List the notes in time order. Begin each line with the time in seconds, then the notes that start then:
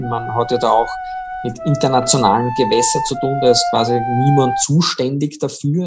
0.00 F#5
1.56 E5
2.33 A5
3.12 F5
3.86 G5